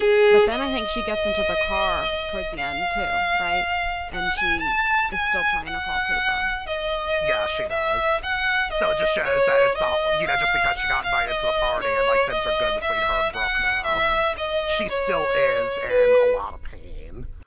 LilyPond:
\new Staff \with { instrumentName = "violin" } { \time 4/4 \tempo 4 = 117 gis'4 dis''2.~ | dis''4 f''2. | fis''8 gis''8 a''4 gis''4 fis''4~ | fis''4 dis''2 e''4 |
fis''4 dis''4 cis''4 dis''4 | f''4 fis''8 f''8 dis''4 cis''4 | dis''4 e''4 fis''4 e''4 | dis''4 cis''2 b'4 | }